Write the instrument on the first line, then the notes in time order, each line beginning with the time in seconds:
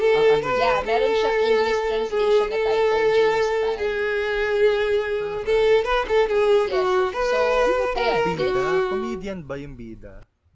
violin
0.00 A4
0.42 B4
0.85 A4
2.09 G#4
2.51 A4
3.77 G#4
5.45 A4
5.84 B4
6.08 A4
6.28 G#4
6.71 F#4
7.13 B4
7.95 A#4
8.38 F#4